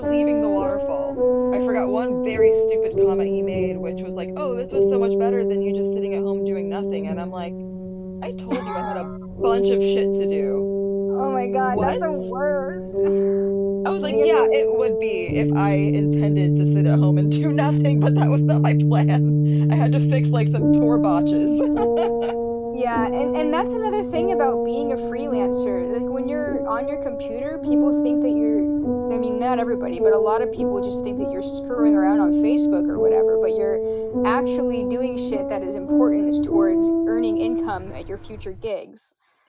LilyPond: \new Staff \with { instrumentName = "tuba" } { \time 4/4 \tempo 4 = 51 d'8 cis'8 b4 a8 g8 fis4 | g2 fis2 | g2 fis4 g4 | a4 d2.~ |
d4. d'4 ais4 b8~ | b8 ais4 b4 cis'4 d'8~ | d'8 b4 a8 b8 cis'8 d'4 | a4 b4 cis'8 d'8 e'4 | }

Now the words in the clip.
leaving the waterfall, I forgot one very stupid comment he made, which was like, "Oh, this was so much better than you just sitting at home doing nothing," and I'm like, I told you I had a bunch of shit to do. Oh my god, that's the worst. I was oh, like, Sitting at yeah, it would be if I intended to sit at home and do nothing, but that was not my plan. I had to fix like some tour botches. Yeah, and and that's another thing about being a freelancer. Like when you're on your computer, people think that you're I mean, not everybody, but a lot of people just think that you're screwing around on Facebook or whatever, but you're actually doing shit that is important towards earning income at your future gigs.